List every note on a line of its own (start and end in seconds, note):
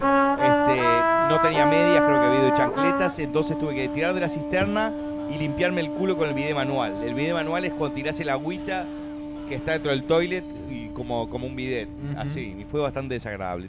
0.00 0.38 C#4
0.38 0.77 D4
0.78 1.54 E4
1.54 2.71 D4
2.74 3.13 C#4
3.13 13.23 D4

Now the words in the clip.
Este, no tenía medias, creo que había ido chancletas. Entonces tuve que tirar de la cisterna y limpiarme el culo con el bidet manual. El bidet manual es cuando tirás el agüita que está dentro del toilet y como, como un bidet. Así, y fue bastante desagradable.